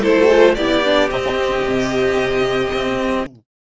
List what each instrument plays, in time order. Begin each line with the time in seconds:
0.00 cello A3, viola E4, violin A4 C5
0.30 viola F4
0.55 cello B3, viola E4, violin G4 D5
0.84 viola D4
1.09 viola C4, cello C4, violin D#5
1.63 cello C3
2.73 cello C4